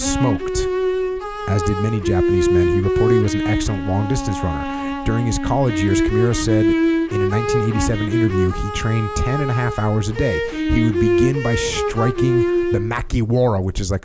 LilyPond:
\new Staff \with { instrumentName = "viola" } { \time 4/4 \tempo 4 = 148 cis'4 fis'2 gis'4~ | gis'4 f'2 fis'4 | dis'4 cis'2.~ | cis'2 dis'8 e'8 fis'8 dis'8 |
e'4. fis'8 gis'4 cis'8 dis'8 | e'8 fis'8 gis'2.~ | gis'4 ais'4 dis'4 f'4 | ais'4 gis'8 g'8 f'2 | }